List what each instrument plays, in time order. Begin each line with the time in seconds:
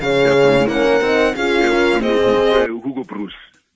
0.00 cello C#3, horn G#4 C#5, violin F5
0.67 cello A#3, horn C#4 A#4, violin F#5
1.00 cello C4, horn D#4
1.35 cello C#4, horn F4 G#4, violin F5
1.67 horn A#4
2.00 cello C4, horn G#4 C5, violin D#5